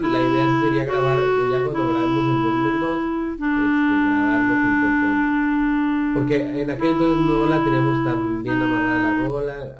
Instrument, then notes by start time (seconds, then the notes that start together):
clarinet
0.01 E4
0.86 F#4
1.71 E4
3.38 D4
6.76 E4
8.44 D#4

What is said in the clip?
la idea sí sería grabar, eh, ya cuando grabemos el volumen 2, este, grabarlo junto con... Porque en aquel entonces no la teníamos tan bien amarrada la rola,